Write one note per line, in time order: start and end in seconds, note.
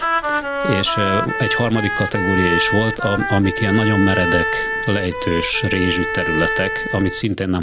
0.00 0.21 E4
0.22 0.41 D4
0.41 0.84 C#4
0.85 1.27 E4
1.27 1.70 A4
1.73 2.12 G#4
2.12 2.97 A4
2.98 3.18 F4
3.18 3.39 G4
3.43 5.09 A4
5.09 5.52 B4
5.53 7.23 A4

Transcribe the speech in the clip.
és egy harmadik kategória is volt, amik ilyen nagyon meredek, lejtős, rézsű területek, amit szintén nem